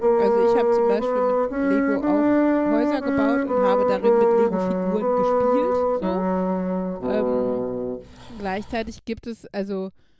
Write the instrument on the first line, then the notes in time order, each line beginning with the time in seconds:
bassoon
0.00 A#3
0.98 B3
1.50 C#4
2.00 D4
2.99 C#4
3.46 B3
4.02 A#3
4.49 F#3
4.99 B3
6.01 F#3
6.99 B2